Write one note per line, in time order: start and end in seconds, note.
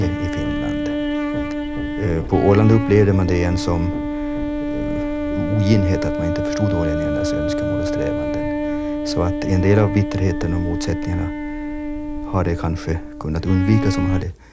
0.00 2.30 D4
2.30 3.07 C#4
3.10 13.45 D4
13.45 14.22 C#4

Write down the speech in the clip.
i, i Finland. Eh, på Åland upplevde man det igen som eh, oginhet att man inte förstod ålänningarnas önskemål och strävanden. Så att en del av bitterheten och motsättningarna hade kanske kunnat undvikas om man hade